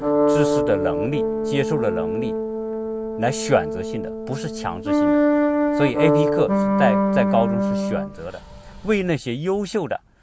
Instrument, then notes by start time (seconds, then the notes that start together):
bassoon
0.00 D3
1.08 A3
4.84 D4
5.93 D3
6.47 G3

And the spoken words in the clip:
知识的能力、接受的能力来选择性的，不是强制性的。所以 A P 课是在在高中是选择的，为那些优秀的、